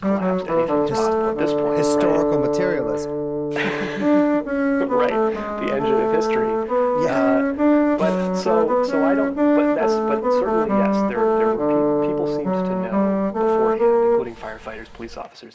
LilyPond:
\new Staff \with { instrumentName = "bassoon" } { \time 4/4 \tempo 4 = 135 g8 fis8 e8 d8 a4 d4~ | d1~ | d4 d'4 cis'4 b8 a8 | gis4 a2 b4 |
cis'4 d'4 fis4 a8 b8 | cis'4 d'4 a4 b8 a8 | g4 a4 d2 | fis4 g4 a4 ais4 | }